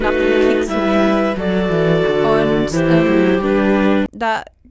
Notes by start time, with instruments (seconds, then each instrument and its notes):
0.00 cello A3, viola D#4 F#4, clarinet B4
0.66 cello G3, viola E4 B4, clarinet E5
1.36 cello F#3, viola F#4 A4, clarinet D5
1.69 cello E3
2.07 cello D3
2.71 cello E3, viola E4 G4, clarinet C5
3.07 cello F#3
3.39 cello G3, viola D4, clarinet B4